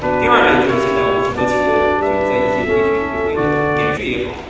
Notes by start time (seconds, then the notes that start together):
0.00 B3 D4 F#4 B4
0.67 A#3 E4 G4 C#5
1.34 B3 D4 F#4 D5
1.66 A3
1.97 G3 B4 E5
2.63 A3 C#4 A4
3.33 D3 F#4 D5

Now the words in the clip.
第二类就是现在我们很多企业就是在一些地区，免税也好，